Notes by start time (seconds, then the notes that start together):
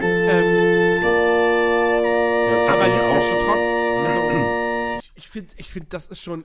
0.00 F3 F4 A4 A5
1.02 A#3 D5
2.03 A#5